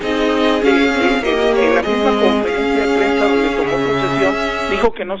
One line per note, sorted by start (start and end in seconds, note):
0.00 0.62 C4
0.00 0.60 D#4
0.00 1.21 G#4
0.00 0.63 D#5
0.60 0.91 C#4
0.60 1.19 C#4
0.60 1.23 F5
0.93 1.22 C4
1.19 1.79 A#3
1.19 1.82 A#3
1.19 1.82 G4
1.19 1.53 D#5
1.55 1.82 C#5
1.82 2.43 G#3
1.82 2.43 C4
1.82 4.84 G#4
1.82 2.43 D#5
2.43 3.63 C#4
2.43 4.84 C#4
2.43 3.66 F5
3.63 4.23 C#3
3.63 4.84 E5
4.23 4.83 C#4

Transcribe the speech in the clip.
de, de en, en, la misma conferencia de prensa donde tomó posesión dijo que no